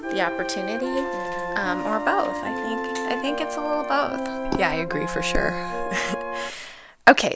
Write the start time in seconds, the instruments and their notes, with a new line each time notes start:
0.00 tuba E4, trombone G4, horn C5, trumpet G5
0.80 tuba F4, trombone F4, trumpet A5
1.62 tuba D4, horn D5, trumpet A#5
2.44 tuba C4, horn A4, trumpet A5
3.24 tuba A#3, horn D5, trumpet G5
4.06 tuba C4, trombone E4, horn C5
4.88 tuba F3, trombone F4, trumpet G#5
5.69 tuba A#3, horn C#5